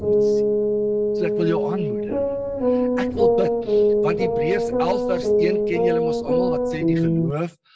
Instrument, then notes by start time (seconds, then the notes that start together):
tuba
0.00 G#3
2.10 C#4
2.60 B3
3.17 A#3
3.65 G#3
4.19 A#3
4.71 B3
5.23 G#3
5.73 A#3
6.28 B3
6.80 E3